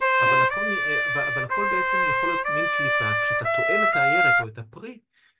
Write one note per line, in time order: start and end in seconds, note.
0.00 0.50 C5
0.50 1.48 D5
1.49 2.44 C5
2.44 3.42 D5
3.43 3.92 E5
3.92 4.42 F5